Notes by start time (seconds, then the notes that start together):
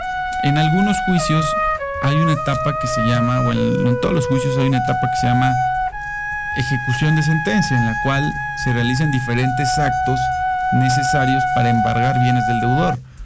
0.00 F#5
1.18 D#5
1.78 C#5
2.35 D#5
3.55 B4
4.72 F#5
5.91 G#5
9.41 F#5